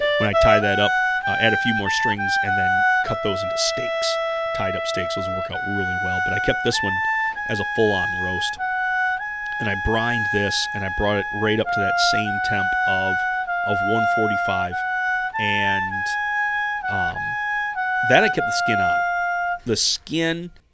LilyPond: \new Staff \with { instrumentName = "clarinet" } { \time 4/4 \tempo 4 = 98 d''8 e''8 fis''4 g''4 a''8 g''8 | fis''4 e''2.~ | e''4 fis''2 a''4 | gis''2 fis''4 gis''4~ |
gis''2. f''4 | fis''2 f''2 | fis''4 a''4 gis''4. fis''8 | gis''4 fis''4 f''2 | }